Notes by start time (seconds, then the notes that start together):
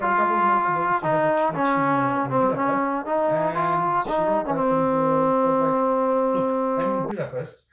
0.01 F4
1.02 D#4
1.53 C#4
2.29 C4
2.54 C#4
3.05 D#4
3.54 F4
4.07 D#4
4.45 C#4
4.54 C4